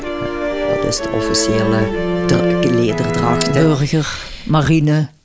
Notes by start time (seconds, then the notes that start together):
0.00 A#3 D4 F4 D5
0.50 G4
0.96 A3 E4 A4 C#5
1.46 G3
1.91 F3 F4 D5
2.86 E3 B3 G#4 E5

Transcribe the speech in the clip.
eh, wat is de officiële dra- lederdrachten? burger, marine,